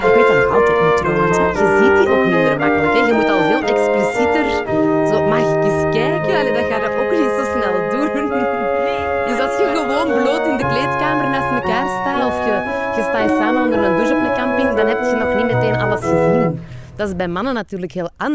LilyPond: <<
  \new Staff \with { instrumentName = "trumpet" } { \time 4/4 \tempo 4 = 116 f''4 d''4 c''4 ais'4 | dis''4 f''4 g''4 f''4~ | f''4 dis''2.~ | dis''1 |
f''2.~ f''8 fis''8~ | fis''8 gis''2 ais''4 gis''8~ | gis''4. fis''4 gis''4.~ | gis''8 fis''2~ fis''8 e''4 | }
  \new Staff \with { instrumentName = "horn" } { \time 4/4 c''4 ais'4 a'4 g'4~ | g'8 c''8 ais'2 c''4 | ais'8 gis'8 g'2. | c''1 |
cis''1~ | cis''2.~ cis''8 dis''8~ | dis''8 cis''4. b'4. cis''8~ | cis''4 b'4. a'8 gis'4 | }
  \new Staff \with { instrumentName = "trombone" } { \time 4/4 f'2~ f'8 dis'8 d'4 | c'8 gis'8 g'8 f'8 dis'8 d'8 dis'4 | d'4 dis'2.~ | dis'4 gis'2.~ |
gis'2.~ gis'8 cis'8 | dis'8 f'2 fis'4.~ | fis'8 e'4 fis'4 e'4.~ | e'2 dis'4 b4 | }
  \new Staff \with { instrumentName = "tuba" } { \time 4/4 a4 ais4 f4 g4 | c'4 d'4 dis'4 gis4 | ais4 dis2. | gis1 |
cis'2.~ cis'8 ais8~ | ais8 cis2 fis4 b8~ | b8 cis'4 dis'4 e'8 dis'8 cis'8 | b8 a8 b4 b,4 e4 | }
>>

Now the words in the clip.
Ik weet dat nog altijd niet trouwens. Hè. Je ziet die ook minder makkelijk. Hè. Je moet al veel explicieter zo, mag ik eens kijken? Allee, dat ga je ook niet zo snel doen. Nee. Dus als je gewoon bloot in de kleedkamer naast elkaar staat of je, je staat samen onder een douche op een camping, dan heb je nog niet meteen alles gezien. Dat is bij mannen natuurlijk heel anders.